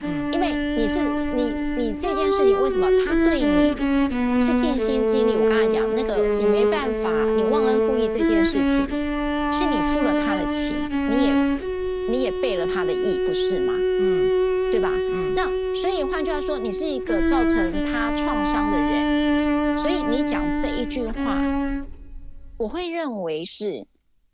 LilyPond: \new Staff \with { instrumentName = "viola" } { \time 4/4 \tempo 4 = 88 d'2. g'4 | fis'8 e'8 d'8 cis'8 b4 a4~ | a4 gis4 a2 | e'8 cis'8 d'2. |
cis'4 fis'2.~ | fis'1~ | fis'4 e'4 d'2~ | d'2. cis'4 | }